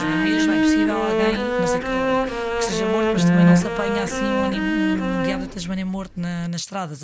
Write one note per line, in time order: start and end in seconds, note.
0.00 0.89 D#4
0.89 1.34 A3
1.35 1.81 B3
1.82 2.28 C4
2.28 2.71 A#3
2.71 3.17 A3
3.17 3.61 F3
3.61 4.07 A#3
4.10 4.52 C4
4.52 4.98 D#4
4.98 5.44 C4